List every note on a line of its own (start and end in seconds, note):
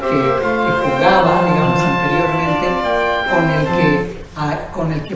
0.00 0.20 C4
0.00 0.42 G4
0.00 2.44 C5
0.00 0.41 E5
0.20 0.40 A#3
0.42 0.82 A3
0.42 1.02 F4
0.42 0.82 F5
0.82 1.23 C4
0.82 1.23 G5
1.02 1.22 E4
1.23 2.04 F3
1.23 3.27 F4
1.23 2.84 A5
2.04 2.24 F4
2.24 2.44 E4
2.44 2.63 D4
2.44 3.24 D5
2.63 2.83 C4
2.83 3.24 A#3
2.83 3.65 G5
3.24 3.66 C4
3.24 3.64 E4
3.24 4.06 C5
3.64 4.08 F3
3.64 4.05 C4
3.64 4.05 A5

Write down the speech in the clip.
que, que jugaba, digamos, anteriormente, con el que con el que